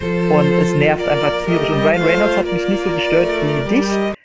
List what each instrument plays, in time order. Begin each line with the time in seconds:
0.00 cello F3, viola F4, violin A4 C5
0.97 cello A#3, violin A#4 D5
1.45 cello A3, viola G4, violin D#5
1.70 cello G3
1.93 cello A3, viola F4, violin C5 F5
2.43 cello A#3, violin A#4 D5
3.18 cello A3
3.65 cello G3, viola G4
3.89 violin D#5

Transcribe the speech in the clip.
Und es nervt einfach tierisch. Und Ryan Reynolds hat mich nicht so gestört wie dich,